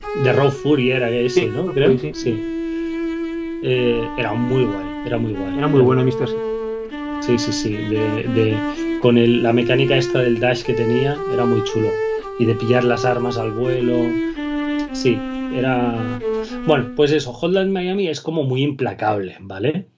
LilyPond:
\new Staff \with { instrumentName = "viola" } { \time 4/4 \tempo 4 = 113 gis'4 fis'2. | e'2. d'4~ | d'2 cis'4 a4~ | a4 d'4. dis'8 d'8 c'8 |
d'8 e'8 f'2. | a'4 g'4 a'4 g'4~ | g'4.~ g'16 f'16 e'4 d'4 | c'2 b8 a8 b4 | }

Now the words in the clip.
De Raw Fury era ese, ¿no? Creo. sí. sí. Eh, era muy guay, era muy guay. Era muy bueno Mr. Shift. Sí, sí, sí. De, de, con el, la mecánica esta del dash que tenía, era muy chulo. Y de pillar las armas al vuelo. Sí, era. Bueno, pues eso, Hotline Miami es como muy implacable, ¿vale?